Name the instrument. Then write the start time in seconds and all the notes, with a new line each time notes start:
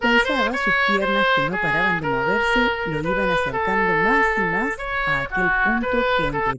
oboe
0.01 A#4
0.24 C5
0.52 C#5
1.00 C5
1.51 G#4
2.02 A#4
3.04 B4
3.52 A4
4.78 C#5
5.30 F#4
5.82 B4
6.33 A4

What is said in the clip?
pensaba, sus piernas, que no paraban de moverse, lo iban acercando más y más a aquel punto que entre